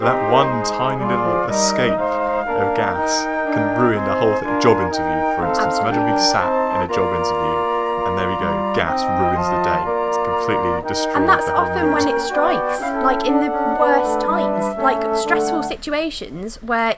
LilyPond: <<
  \new Staff \with { instrumentName = "flute" } { \time 4/4 \tempo 4 = 122 c''2 d''4 dis''4 | f''2 g''2 | gis''2 g''4 f''4 | g''4 a''4 ais''2~ |
ais''2 g''4 a''4 | ais''2 g''2~ | g''2. fis''4~ | fis''4 e''2 fis''4 | }
  \new Staff \with { instrumentName = "saxophone" } { \time 4/4 g'4 gis'2 ais'4 | c''4 ais'2. | c''4 ais'2 a'4 | ais'4 c''4 d''2~ |
d''2 dis''2 | d''2 ais'2~ | ais'4 d''4 f''16 a'4.~ a'16 | b'2 a'2 | }
  \new Staff \with { instrumentName = "trombone" } { \time 4/4 dis'2 f'4 dis'4~ | dis'4 d'4 dis'2~ | dis'4 f'4 dis'4 c'4 | d'4 dis'4 f'2~ |
f'2 dis'4 f'4~ | f'2 dis'2 | cis'4 fis'4 e'4 d'4~ | d'2 cis'4 a4 | }
  \new Staff \with { instrumentName = "bassoon" } { \time 4/4 c'8 ais8 gis4 g8 f8 g4 | gis4 ais4 dis'4 d'4 | c'4 d'4 dis'2 | d'4 c'4 ais2~ |
ais4 g4 c'4 f4 | ais2 dis'2 | ais4 b4 cis'4 d'8 cis'8 | b8 a8 g4 a4 d4 | }
>>